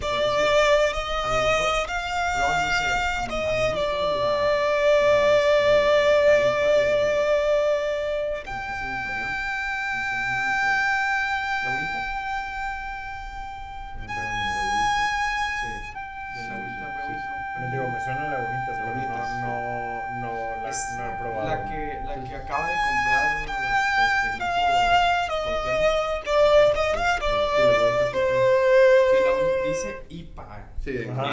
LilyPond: \new Staff \with { instrumentName = "violin" } { \time 4/4 \tempo 4 = 64 d''4 dis''4 f''4. dis''8 | d''1~ | d''4 g''2.~ | g''2. gis''4~ |
gis''4 g''2.~ | g''1 | gis''4 g''4 f''4 dis''4 | d''8 dis''16 f''16 d''4 c''2 | }